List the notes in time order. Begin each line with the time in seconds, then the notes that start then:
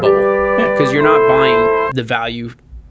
0.00 G3 G4 B4 D5
0.95 A3 E4 A4 C5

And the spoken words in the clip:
bubble Yeah. because you're not buying the value